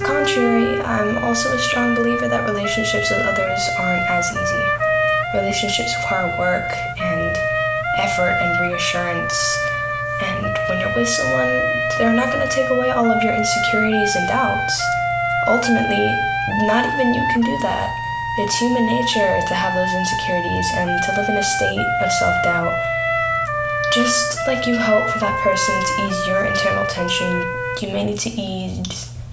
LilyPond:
\new Staff \with { instrumentName = "trumpet" } { \time 4/4 \tempo 4 = 69 g'4 d''2 e''4 | f''4 d''8 dis''8 f''2 | dis''4 f''4 d''2 | dis''2. f''4 |
g''4 f''4 g''4 a''4 | ais''2 a''2 | g''4 f''4 e''4 d''4 | e''4 c''4 d''4 b'4 | }